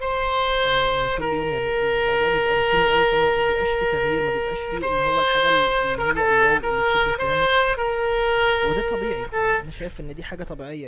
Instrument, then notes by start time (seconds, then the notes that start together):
oboe
0.00 C5
1.20 A#4
4.81 C5
5.98 A#4
6.15 A4
6.62 A#4
7.18 C5
7.77 A#4
9.32 A4